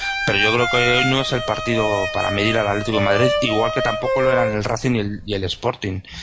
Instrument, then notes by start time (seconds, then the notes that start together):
violin
0.00 G5
0.57 F5
1.16 D#5
2.92 D5
3.45 D#5
4.03 C5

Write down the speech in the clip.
pero yo creo que hoy no es el partido para medir al Atlético de Madrid, igual que tampoco lo eran el Racing y el, y el Sporting.